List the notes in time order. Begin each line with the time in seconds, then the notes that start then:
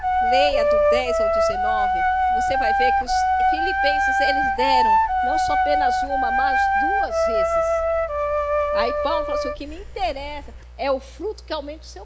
0.00 F#5
0.51 D5
1.04 E5
1.52 F#5
2.53 G5
3.05 F#5
3.55 G5
4.57 A5
5.06 F#5
6.08 G5
7.08 E5
8.08 D5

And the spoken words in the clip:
Leia do 10 ao 19. Você vai ver que os filipenses, eles deram não só apenas uma, mas duas vezes. Aí Paulo falou assim: o que me interessa é o fruto que aumenta o seu